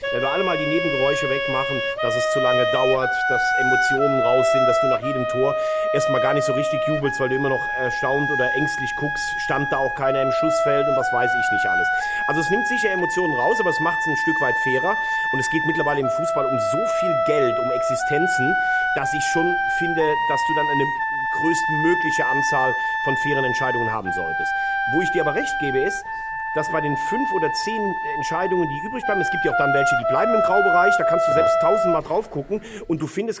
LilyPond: \new Staff \with { instrumentName = "clarinet" } { \time 4/4 \tempo 4 = 60 cis''2 dis''4 fis''4 | e''4 dis''2 gis''4~ | gis''2 e''4 fis''4 | gis''4 a''2. |
e''2 fis''4 g''4 | ais''4 a''2. | g''2 a''2~ | a''4 g''8 f''8 e''8 f''8 e''4 | }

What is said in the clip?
Wenn wir alle mal die Nebengeräusche wegmachen, dass es zu lange dauert, dass Emotionen raus sind, dass du nach jedem Tor erstmal gar nicht so richtig jubelst, weil du immer noch erstaunt oder ängstlich guckst, stand da auch keiner im Schussfeld und was weiß ich nicht alles. Also es nimmt sicher Emotionen raus, aber es macht es ein Stück weit fairer und es geht mittlerweile im Fußball um so viel Geld, um Existenzen, dass ich schon finde, dass du dann eine größtmögliche Anzahl von fairen Entscheidungen haben solltest. Wo ich dir aber recht gebe, ist, dass bei den fünf oder zehn Entscheidungen, die übrig bleiben, es gibt ja auch dann welche, die bleiben im Graubereich, da kannst du selbst tausendmal drauf gucken und du findest